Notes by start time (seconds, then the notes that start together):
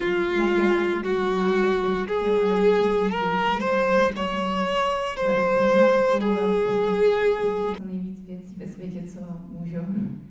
0.00 F4
1.03 F#4
2.07 G#4
3.10 A#4
3.60 C5
4.16 C#5
5.16 C5
6.20 G#4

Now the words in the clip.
v mé generaci, když ji mám, tak bych chtěla ji co nejvíc využít a načerpat co nejvíc poznatků a poznat prostě co nejvíc věcí ve světě, co můžu.